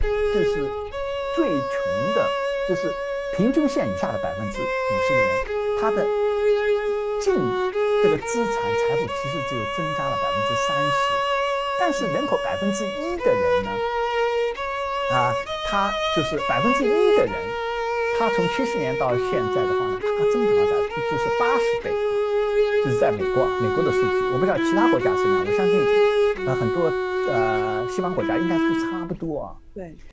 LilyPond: \new Staff \with { instrumentName = "violin" } { \time 4/4 \tempo 4 = 66 gis'4 cis''2.~ | cis''4 c''4 gis'2 | fis'8 gis'8 ais'4 cis''2~ | cis''2~ cis''8 b'8 ais'4 |
cis''4 dis''4 cis''8 gis'8 ais'4~ | ais'4 fis'4 gis'4 ais'4 | gis'4. fis'4. e'8 fis'8 | gis'4 fis'2 e'4 | }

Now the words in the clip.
就是最穷的，就是平均线以下的百分之五十的人，他的净。这个资产财富其实只有增加了百分之三十，但是人口百分之一的人呢，啊，他就是百分之一的人，他从七十年到现在的话呢，他增长了百就是八十倍啊，就是在美国啊，美国的数据，我不知道其他国家什么样，我相信，呃，很多呃西方国家应该是都差不多啊。对。